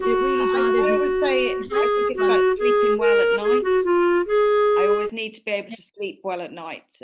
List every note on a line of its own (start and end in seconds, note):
0.00 1.66 F#4
1.70 2.12 G#4
2.14 2.56 F#4
2.56 2.98 G#4
2.98 3.40 A#4
3.41 3.62 G#4
3.62 3.83 F#4
3.83 4.25 F4
4.25 5.09 G#4